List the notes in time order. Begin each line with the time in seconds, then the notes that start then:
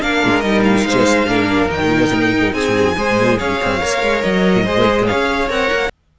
0.00 A#3 D4 A#4 F5
0.22 G#3
0.40 G3 D#4 D#5
0.64 F5
0.84 G#3 C5
1.26 A#3 D4 A#4
1.68 D#3 D#4 G5
2.14 D#4
2.53 C4 G#4 G#5
2.97 G#3 G#4 C5
3.38 C#4 C#5 F5
3.60 C4
3.81 A#3 A#4
4.02 G#3
4.21 F#3 D#5
4.63 G#3 G#4 C5
5.06 C#4 C#5 F5
5.48 C4 A#4 F#5
5.71 A#3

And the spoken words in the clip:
he he was just a uh, he wasn't able to move because he'd wake up